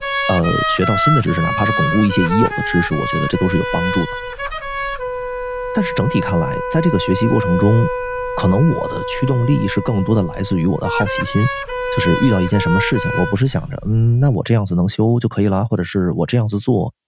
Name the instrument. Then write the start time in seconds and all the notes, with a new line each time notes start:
oboe
0.01 C#5
0.42 D#5
0.80 E5
1.26 C#5
2.09 B4
2.29 A4
2.49 G#4
2.90 C#5
3.32 B4
4.37 C#5
4.50 D#5
4.61 C#5
4.98 B4
10.83 A#4
11.05 C5
11.24 C#5
11.67 B4
12.52 A#4
12.93 B4